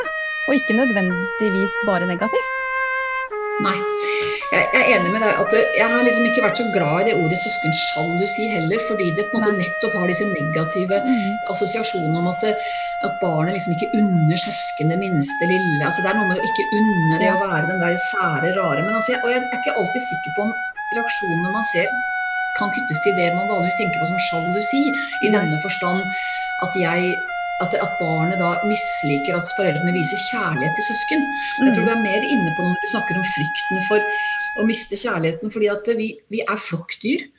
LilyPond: \new Staff \with { instrumentName = "trumpet" } { \time 4/4 \tempo 4 = 55 dis''4 ais'4 c''4 gis'4 | cis''4 dis''4 f''2 | dis''2 f''2~ | f''2 gis''4 a''4 |
fis''4 e''8 fis''4. gis''4 | fis''4 f''2 fis''4~ | fis''4 f''2 fis''4 | gis''1 | }